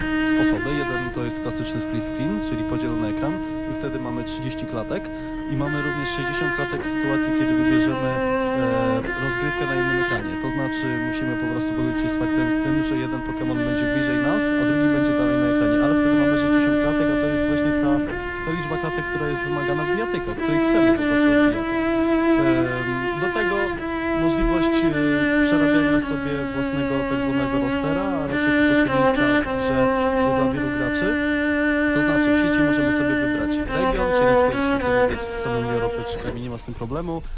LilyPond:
\new Staff \with { instrumentName = "cello" } { \time 4/4 \tempo 4 = 53 dis'8 f'8 dis'2.~ | dis'4 f'4 dis'4 c'4 | f'4 dis'2. | d'1 |
f'2 e'8 d'8 e'4 | f'4 e'4 d'4 cis'4~ | cis'4 d'8 c'16 d'16 c'4 d'4~ | d'4.~ d'16 c'16 b8 cis'16 b16 ais4 | }